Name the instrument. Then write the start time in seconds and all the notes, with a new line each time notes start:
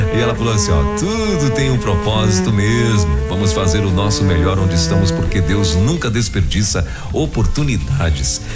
cello
0.00 A3
0.36 G#3
1.03 A3
1.75 G#3
2.14 F#3
2.49 G#3
3.17 A3
3.87 D3
4.56 E3
5.28 A3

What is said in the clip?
E ela falou assim: ó, tudo tem um propósito mesmo. Vamos fazer o nosso melhor onde estamos, porque Deus nunca desperdiça oportunidades.